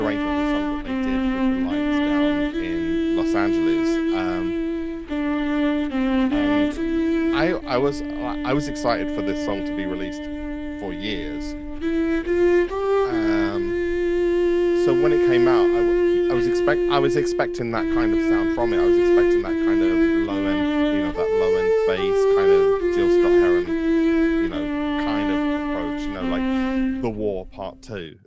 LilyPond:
\new Staff \with { instrumentName = "viola" } { \time 4/4 \tempo 4 = 71 d'4 c'4 d'4 e'4~ | e'2 d'4 c'8 d'8 | e'4 d'2.~ | d'2 e'8 f'8 g'8 e'8 |
f'1~ | f'4 e'4 f'4 e'4 | d'4 a'4 g'4 f'4 | e'4 d'2 c'4 | }